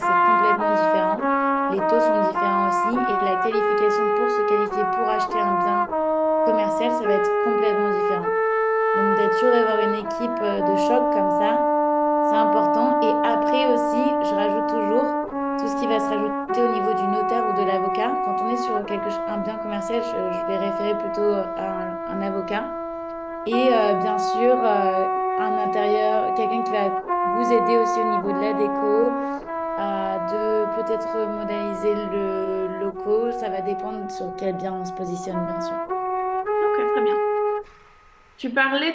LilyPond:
\new Staff \with { instrumentName = "trombone" } { \time 4/4 \tempo 4 = 51 f'8 dis'8 cis'8 dis'8 f'8 fis'8 gis'4 | fis'8 f'8 dis'4 gis'4 a'4~ | a'8 e'8 d'2.~ | d'4 cis'4 fis'2 |
e'1 | fis'2. f'4 | cis'4 e'2. | fis'2 e'8 fis'8 gis'4 | }